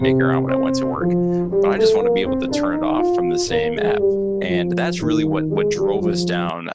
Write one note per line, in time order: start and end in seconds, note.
0.00 0.47 C3
0.47 0.97 C4
1.00 1.50 F3
1.50 1.75 G3
1.76 1.99 A3
1.99 2.24 A#3
2.25 2.50 C4
2.51 2.73 D4
2.73 2.97 D#4
2.97 3.47 F4
3.50 3.75 A#3
3.75 3.99 G#3
3.99 4.49 G3
4.49 4.99 F3
5.01 5.50 D#3
5.50 5.75 G#3
5.77 6.00 G3
6.00 6.50 F3